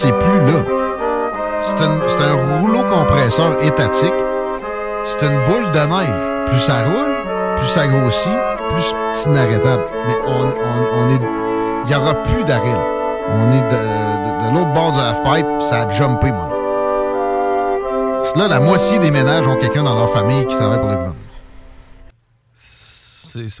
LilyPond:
<<
  \new Staff \with { instrumentName = "flute" } { \time 4/4 \tempo 4 = 91 d''4 dis''2 d''8 dis''16 f''16 | d''4 c''2 dis''4~ | dis''4 e''2 dis''4~ | dis''4 cis''4 b'4 cis''8 b'8 |
cis''4 a'4 e''2~ | e''4 fis''2.~ | fis''4 d''4 f''4 e''4 | d''4 c''4 d''4 e''4 | }
  \new Staff \with { instrumentName = "violin" } { \time 4/4 g'2 c''2 | b'4 g'2 c''4~ | c''4 cis''2. | c''4 cis''8 a'8 gis'4 a'8 gis'8 |
a'4 e'4 a'2~ | a'1~ | a'4 g'2.~ | g'8 f'8 e'4 g'2 | }
  \new Staff \with { instrumentName = "trombone" } { \time 4/4 b4 c'8 d'8 dis'4 gis'4 | g'8 f'8 dis'2 gis'4~ | gis'2. a'4 | gis'8 fis'8 e'2~ e'8 d'8 |
e'4 cis'2 d'4 | e'4 d'2.~ | d'2. c'4 | b4 c'4 d'4 c'4 | }
  \new Staff \with { instrumentName = "bassoon" } { \time 4/4 g4 c'8 ais8 gis8 g8 f4 | g4 c'2 gis4~ | gis4 cis'2 fis4 | gis4 a4 e4 a4~ |
a4 a,4 a4 b4 | cis'4 d'2 d4~ | d4 b2 c'4 | g4 a4 b4 c'4 | }
>>